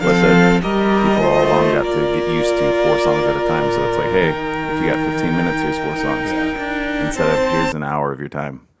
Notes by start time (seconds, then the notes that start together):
0.00 F3 C4 A4 F5
0.62 G3 G4 A#4 D#5
1.19 A3 F4 C5
1.78 A#3 A#4 D5
3.60 A#2
4.20 D#3 D#4 G5
5.96 D#4
6.57 D4
7.14 C4 C5 A5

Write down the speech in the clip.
But that people all along got to get used to four songs at a time. So it's like, hey, if you got 15 minutes, here's four songs. yeah. Instead of here's an hour of your time.